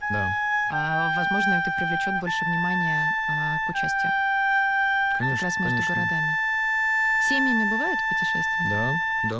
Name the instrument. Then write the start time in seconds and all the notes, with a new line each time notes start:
clarinet
0.00 G#5
0.72 G5
2.25 A5
3.73 G5
5.20 A5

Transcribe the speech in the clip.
Да. А, возможно, это привлечет больше внимания а, к участию. Конечно. Как раз между конечно. городами. Семьями бывают путешествия? Да, да.